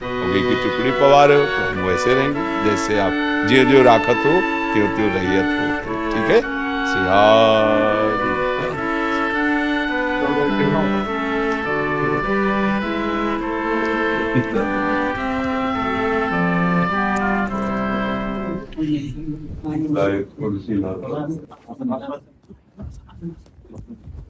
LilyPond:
<<
  \new Staff \with { instrumentName = "oboe" } { \time 4/4 \tempo 4 = 103 dis''4. e''8 fis''4 d''4 | e''4 fis''4 a''2~ | a''8 g''8 fis''4 cis''4 fis''4~ | fis''4 d''2 e''4 |
fis''2 e''2 | d''2 e''4 c''4~ | c''4 d''4 e''2 | d''2 c''2 | }
  \new Staff \with { instrumentName = "oboe" } { \time 4/4 b'2 cis''4 b'4 | a'1~ | a'2~ a'8 g'8 fis'4~ | fis'2 b'4 a'4~ |
a'4 b'2 a'4~ | a'4 b'2 a'4~ | a'4 g'2 a'4~ | a'4 g'8 f'8 e'2 | }
  \new Staff \with { instrumentName = "clarinet" } { \time 4/4 fis'1 | e'4 d'2 e'4~ | e'4 d'4 e'4 cis'4~ | cis'4 d'8 e'8 fis'4 e'4 |
d'2. cis'4 | fis'4 g'4 e'2~ | e'4 d'4 c'2~ | c'4 b4 g2 | }
  \new Staff \with { instrumentName = "cello" } { \time 4/4 b,4 b4 ais4 b4 | cis'4 d'2 cis'4~ | cis'4 d'4 a4 ais4~ | ais4 b2 cis'4 |
d'4 b4 g4 a4 | d4 g4 gis4 a4~ | a4 b4 c'4 a4 | f4 g4 c2 | }
>>